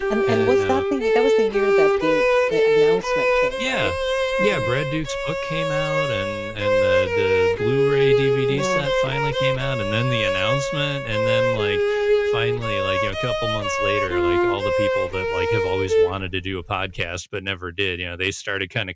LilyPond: \new Staff \with { instrumentName = "violin" } { \time 4/4 \tempo 4 = 119 g'2 a'4 g'4 | b'4 a'4 b'4 c''4~ | c''2 cis''2~ | cis''4 c''4 ais'4 gis'4~ |
gis'4 cis''8 c''8 ais'8 c''8 cis''4~ | cis''2 c''4 gis'4~ | gis'4 cis''4 dis''4 cis''4 | f'4 c''4 ais'4. a'8 | }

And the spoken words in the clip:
And and and was um that the that was the year that the the announcement came, yeah right? Yeah hmm brad dukes' book came out and and the the blu-ray dvd Mm, set finally came out and then the announcement and then like finally like you know a couple months later like all the people that like have always wanted to do a podcast but never did you know they started kind of